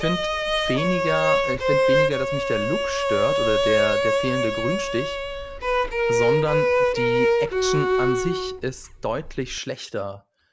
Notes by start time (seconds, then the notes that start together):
0.00 D#5
0.76 C#5
1.59 C5
2.10 C#5
5.61 B4
5.91 A#4
6.46 B4
6.94 A#4
7.51 F#4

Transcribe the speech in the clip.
finde weniger, ich finde weniger, dass mich der Look stört oder der, der fehlende Grünstich, sondern die Action an sich ist deutlich schlechter.